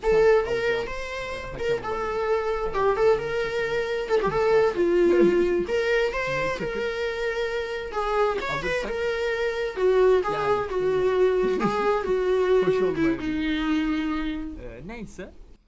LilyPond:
\new Staff \with { instrumentName = "viola" } { \time 4/4 \tempo 4 = 132 a'4 ais'4 c''4. ais'8 | a'2 g'8 a'8 ais'4~ | ais'4 a'16 g'16 a'4 f'4.~ | f'8 ais'4 c''4 ais'4.~ |
ais'4. gis'4 cis''8 b'8 ais'8~ | ais'4. fis'4 gis'4 fis'8~ | fis'4. gis'4 fis'4.~ | fis'8 e'8 dis'2. | }